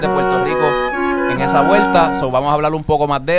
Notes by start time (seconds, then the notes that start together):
0.00 F#3 F#4 A#4 F#5
0.45 B3 D#5 G#5
0.91 C#4 F4 C#5
1.16 B4
1.35 F#3 C#4 A#4 F#5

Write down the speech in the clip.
de Puerto Rico en esa vuelta. Vamos a hablar un poco más de